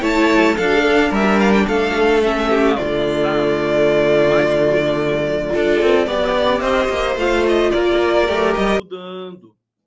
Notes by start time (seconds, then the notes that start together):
0.00 A3 E4 C#5 A5
0.56 D4 A4 F5
1.09 G3 A#4 E5
1.39 F5
1.52 G5
1.67 A3 A4 F5
2.22 C#4 E5
2.49 G4
2.75 D3 A3 F4 D5
5.50 D4 F4 A4
5.81 C4
6.06 B3 G4 D5
6.60 C4 C5 D#5
6.89 A#3
7.15 A3 F4 F5
7.47 D#5
7.71 A#3 A#4 D5
8.27 A3 G4
8.54 G3 D#5